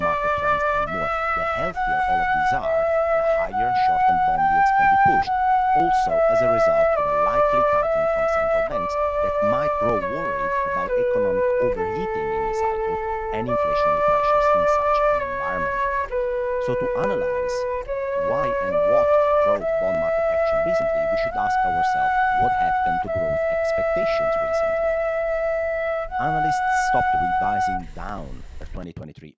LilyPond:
\new Staff \with { instrumentName = "flute" } { \time 4/4 \tempo 4 = 69 d''4 e''4 fis''4 e''4 | fis''4 g''4 fis''4 e''4 | d''4 e''4 d''4. cis''8~ | cis''8 b'4 a'2 d''8~ |
d''4. cis''4 b'4.~ | b'8 cis''4 d''4 e''4.~ | e''8 fis''2 e''4.~ | e''2 fis''2 | }